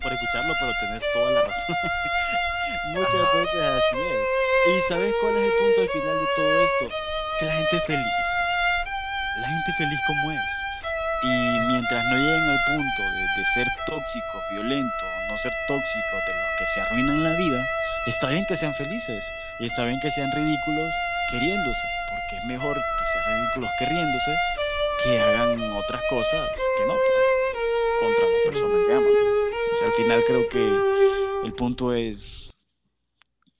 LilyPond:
\new Staff \with { instrumentName = "violin" } { \time 4/4 \tempo 4 = 61 f''4 d''8 f''4. cis''8 dis''8 | c''4 ais'4 cis''4 dis''4 | f''4 g''2 e''4 | f''4 g''4 e''2~ |
e''1 | f''2. e''4 | f''4 d''4 dis''4 c''4 | ais'4 gis'4 ais'4 g'4 | }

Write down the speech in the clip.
para escucharlo, pero tenés toda la razón. Muchas veces así es. ¿Y sabes cuál es el punto al final de todo esto? Que la gente es feliz. La gente feliz como es. Y mientras no lleguen al punto de, ser tóxicos, violentos, no ser tóxicos, de los que se arruinan la vida, está bien que sean felices y está bien que sean ridículos queriéndose, porque es mejor que sean ridículos queriéndose que hagan otras cosas que no, pues, contra la persona que aman. O sea, al final creo que el punto es,